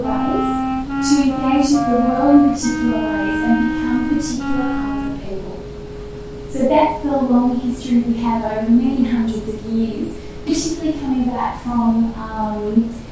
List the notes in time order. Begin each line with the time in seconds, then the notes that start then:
0.00 C4
0.85 C#4
1.26 C4
1.71 A#3
2.60 D#4
4.36 C#4
5.20 G#4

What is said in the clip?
ways, to engage with the world in particular ways, and become particular kinds of people. So that's the long history we have over many hundreds of years, particularly coming back from um,